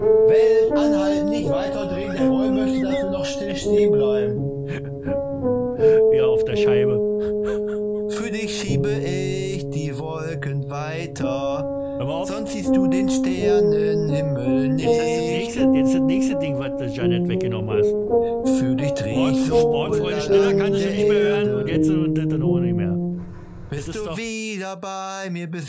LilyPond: \new Staff \with { instrumentName = "tuba" } { \time 4/4 \tempo 4 = 83 a4 d'4 cis'4 c'4 | cis'4 gis4 cis4 cis'8 b8 | a4 gis2. | cis2.~ cis8 cis'8~ |
cis'4. c'4 gis4 cis'8 | c'8 ais4 c'4 cis'4 f8 | fis8 gis8 ais8 c'8 cis'8 c'8 ais8 gis8 | g4 gis4 dis4 f4 | }